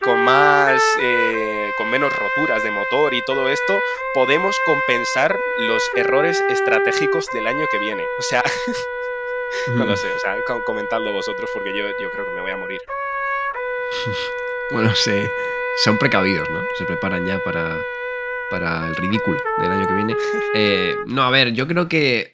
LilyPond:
\new Staff \with { instrumentName = "trumpet" } { \time 4/4 \tempo 4 = 91 g'4 a'8 b'8 c''2~ | c''4 b'4 c''2 | b'4 g'2 c''4 | b'1~ |
b'2.~ b'8 cis''8~ | cis''8 b'2.~ b'8~ | b'1~ | b'8 cis''8 b'8 a'4 gis'4. | }